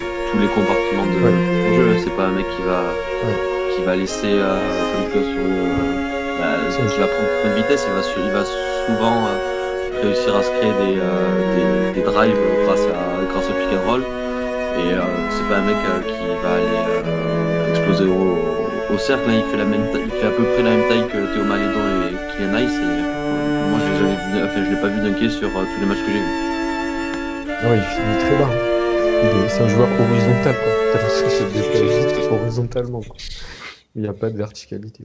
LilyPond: <<
  \new Staff \with { instrumentName = "violin" } { \time 4/4 \tempo 4 = 59 cis''4 c''4 cis''2 | dis''4 f''2. | fis''4.~ fis''16 dis''4 cis''4 b'16~ | b'8. cis''4 dis''4 e''4 cis''16~ |
cis''8. d''4 cis''2 d''16~ | d''8. e''4 fis''2~ fis''16~ | fis''4 a''2 f''4 | d''4 e''2 d''4 | }
  \new Staff \with { instrumentName = "violin" } { \time 4/4 ais'4. a'8 ais'2 | gis'2 cis''2~ | cis''4.~ cis''16 b'4 ais'4 gis'16~ | gis'8. fis'2 e'4~ e'16~ |
e'2.~ e'8. b'16~ | b'8. a'2.~ a'16~ | a'1 | d''2 cis''4 a'4 | }
  \new Staff \with { instrumentName = "viola" } { \time 4/4 f'2. fis'4 | dis'4 cis'4 gis'2 | fis'2.~ fis'16 e'8 dis'16~ | dis'8. cis'4 b2 a16~ |
a8. gis4 a4 cis'4 fis'16~ | fis'8. e'4 d'2~ d'16~ | d'4 e'2 d'8 e'8 | f'4 ais'4 a'8 g'8 fis'4 | }
  \new Staff \with { instrumentName = "cello" } { \time 4/4 ais4 f4 ais2 | c'4 cis'2 b4 | ais4.~ ais16 b4 fis4 gis16~ | gis8. ais4 b4 gis4 a16~ |
a8. e4 a2 b16~ | b8. cis'4 d'4 d4 d'16~ | d'4 cis'2 d'8 c'8 | ais8 a8 g4 a4 d4 | }
>>